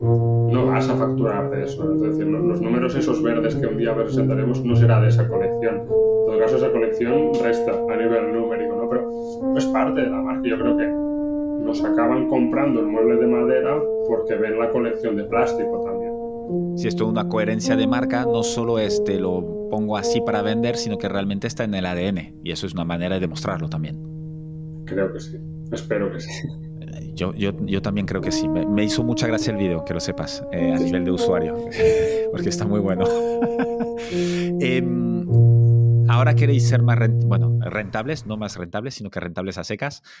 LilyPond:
\new Staff \with { instrumentName = "tuba" } { \time 4/4 \tempo 4 = 51 ais,8 c8 cis8 dis8 f8 dis8 cis8 c8 | ais,8 ais8 a4 ais2 | c'4 d'4 dis'4 a4~ | a4 ais4 f4 c'8 ais8 |
gis4 ais4 dis2~ | dis1 | dis'4 cis'4 c'8 ais8 a8 f8 | ais4 f4 ais,2 | }